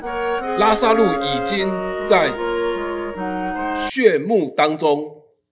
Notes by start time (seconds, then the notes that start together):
0.00 A#3 A#4 C#5 F#5
0.38 C4 G#4 D#5
0.77 C#4 C#5 F5
1.19 C5
1.56 F#3 F#4 A#4 D#5
1.98 G#3
2.34 A#3 F4 C#5
2.74 G#3
3.14 F#3 D#4 F#5
3.54 G#3 C5